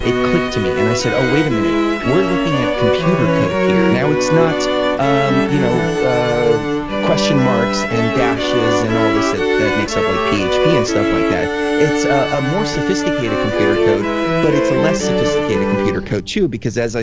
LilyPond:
<<
  \new Staff \with { instrumentName = "violin" } { \time 4/4 \tempo 4 = 120 dis''4. e''8 fis''4 e''4~ | e''4 d''4 cis''2 | b'4 d''4 e''4 fis''4~ | fis''4.~ fis''16 d''4 e''4~ e''16~ |
e''8. d''4 e''4 fis''4 e''16~ | e''8. d''4 e''4 fis''4~ fis''16~ | fis''2 d''2 | e''4 c''4 d''4 b'4 | }
  \new Staff \with { instrumentName = "violin" } { \time 4/4 fis'4 b'2. | cis''4. b'4. ais'4 | fis'2 a'2~ | a'4.~ a'16 b'2 a'16~ |
a'16 g'8 fis'4 e'4 a'8 b'8 cis''16~ | cis''8. b'4 a'2~ a'16~ | a'2~ a'8 fis'8 gis'8 a'8 | b'4. a'16 g'16 a'4. g'8 | }
  \new Staff \with { instrumentName = "viola" } { \time 4/4 b4 fis'4 dis'4 e'4 | cis'4 d'8 fis'8 g'8 cis'8 fis'8 e'8 | d'2 cis'4 d'4~ | d'2.~ d'8. cis'16~ |
cis'8. d'4 a'8 g'8 fis'8. e16 a'16~ | a'16 g'8 fis'4 e'4 d'4~ d'16~ | d'2. f'4 | e'2 d'2 | }
  \new Staff \with { instrumentName = "cello" } { \time 4/4 b,4 b4 ais4 gis4 | ais4 b4 e4 fis4 | b,4 b4 a8 g8 fis8 e8 | d4.~ d16 g2 a16~ |
a8. b4 cis'4 d'4 a16~ | a8. b4 cis'4 d'4~ d'16~ | d'8 d4 d'4 c'8 b8 a8 | gis8 e8 a8 g8 fis8 d8 g4 | }
>>